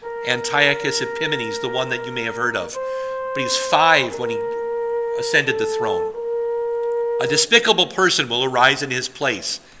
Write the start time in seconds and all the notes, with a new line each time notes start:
0.02 A#4
2.73 C5
4.10 A#4
5.45 A4
6.14 A#4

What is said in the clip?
Antiochus Epiphanes, the one that you may have heard of. But he's five when he ascended the throne. A despicable person will arise in his place.